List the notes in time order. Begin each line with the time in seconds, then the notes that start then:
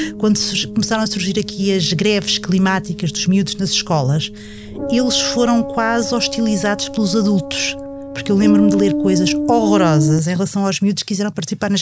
0.00 G#3
4.78 C#4
8.40 D4
9.57 D#4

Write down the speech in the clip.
quando começaram a surgir aqui as greves climáticas dos miúdos nas escolas, eles foram quase hostilizados pelos adultos porque eu lembro-me de ler coisas horrorosas em relação aos miúdos que quiseram participar nas,